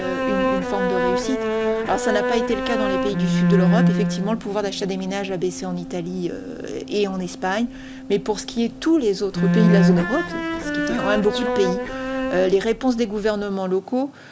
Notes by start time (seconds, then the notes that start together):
0.00 C4
0.62 B3
1.22 A3
1.89 B3
2.50 C4
3.11 F3
4.35 C4
9.34 F3
10.01 F4
10.30 E4
10.62 D4
10.96 C4
11.23 B3
11.88 C4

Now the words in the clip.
une, une forme de réussite. Alors ça n'a pas été le cas dans les pays du sud de l'Europe. Effectivement, le pouvoir d'achat des ménages a baissé en Italie euh, et en Espagne. Mais pour ce qui est de tous les autres pays de la zone Europe, ce qui fait ah quand même beaucoup de pays, euh, les réponses des gouvernements locaux,